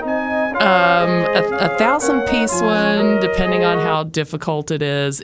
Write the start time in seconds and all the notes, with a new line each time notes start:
0.00 C4 D#4 D#5
0.06 G#5
0.51 C#4 F4 C#5 F5
0.79 F#4
0.97 G#3 G#4 C5 D#5
1.50 C#4 C#5 F5
1.73 C5
1.99 A#3 C#4 C#5 F#5
2.26 D#4
2.48 F3 F4 G#5
2.74 C#4
2.96 F#3 A#4 D#5
3.45 G#3 G#4 C5
3.72 F#4 A#4